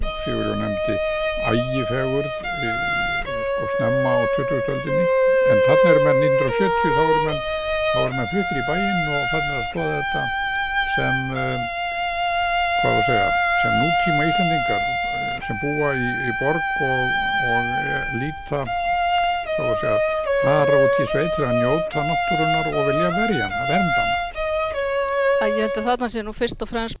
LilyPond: \new Staff \with { instrumentName = "violin" } { \time 4/4 \tempo 4 = 74 dis''2. f''4 | cis''2 c''2 | ais'4 dis''4 f''2 | g''2 f''2~ |
f''2. g''4~ | g''2. f''4 | dis''4 cis''4 dis''4 f''4 | dis''8 f''16 fis''16 f''4 dis''8 cis''4. | }